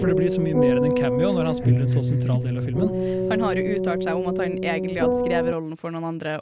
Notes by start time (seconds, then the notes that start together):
0.00 F#3
0.53 B3
1.64 B2
2.75 F#3
4.99 B3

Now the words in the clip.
For det blir så mye mer enn en cameo når han spiller en så sentral del av filmen. Han har jo uttalt seg om at han egentlig hadde skrevet rollen for noen andre,